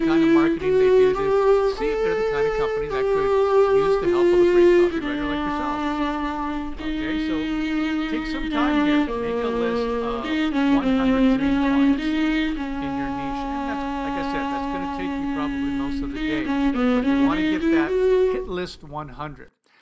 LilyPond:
\new Staff \with { instrumentName = "viola" } { \time 4/4 \tempo 4 = 104 e'4 fis'4 g'4 a'4~ | a'4 g'2 f'4~ | f'8 e'16 d'2. dis'16~ | dis'2~ dis'8. d'4 ais16~ |
ais4.~ ais16 dis'8 cis'8 c'4 cis'16~ | cis'8. dis'4 cis'2~ cis'16~ | cis'1 | dis'8 cis'8 b8 cis'8 dis'8 e'8 fis'4 | }